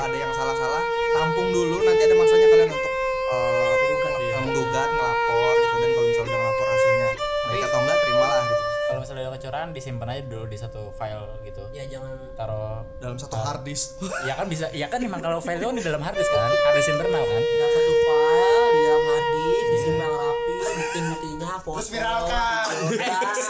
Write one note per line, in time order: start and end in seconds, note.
0.00 1.79 A#4
1.79 2.69 A4
2.70 4.45 C5
4.45 6.24 A#4
6.26 7.16 C5
7.18 8.96 D5
8.96 16.13 C5
16.14 17.01 D5
17.01 21.49 A#4